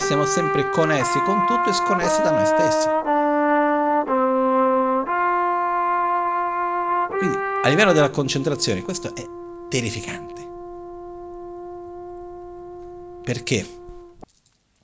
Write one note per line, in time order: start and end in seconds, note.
0.00 0.99 G4
0.99 2.01 F4
2.03 3.04 D#4
3.04 4.06 D4
4.07 5.06 C4
5.06 7.10 F4
7.12 8.09 G4
8.09 14.20 F4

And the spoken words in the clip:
siamo sempre connessi con tutto e sconnessi da noi stessi. Quindi a livello della concentrazione questo è terrificante. Perché